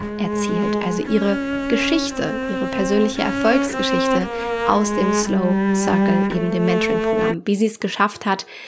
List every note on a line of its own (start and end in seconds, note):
0.00 1.05 G#3
1.06 2.10 C#4
2.10 3.15 C4
3.16 3.68 C#4
3.72 4.22 C4
4.22 4.73 A#3
4.73 5.25 G#3
5.25 6.31 G3
6.33 7.34 A3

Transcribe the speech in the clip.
erzählt, also ihre Geschichte, ihre persönliche Erfolgsgeschichte aus dem Slow Circle, eben dem Mentoring-Programm, wie sie es geschafft hat,